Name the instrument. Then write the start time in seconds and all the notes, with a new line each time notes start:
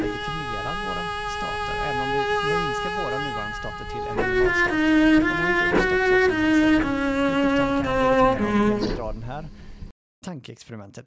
cello
0.00 G#4
4.20 F#4
4.45 F4
4.69 D#4
5.21 F4
5.78 F#4
6.29 D#4
6.82 C#4
7.84 C4
8.37 G#3